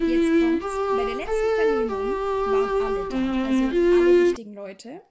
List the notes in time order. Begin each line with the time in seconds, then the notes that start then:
0.00 E4
0.60 G4
1.27 A4
1.88 G4
3.10 C4
3.71 F4